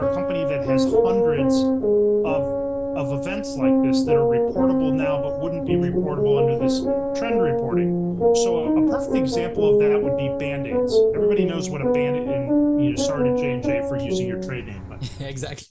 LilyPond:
\new Staff \with { instrumentName = "tuba" } { \time 4/4 \tempo 4 = 132 cis'4. c'8 ais4 c'4 | gis4 cis'2. | c'4 ais4 c'4 cis'4~ | cis'8 f8 fis8 gis8 ais8 c'8 cis'4 |
ais4 f4 ais4 dis'8 cis'8 | c'8 ais8 gis4 cis'4. b8 | a8 gis8 fis4 b4 cis'8 d'8~ | d'8 cis'8 b4 cis'4 fis4 | }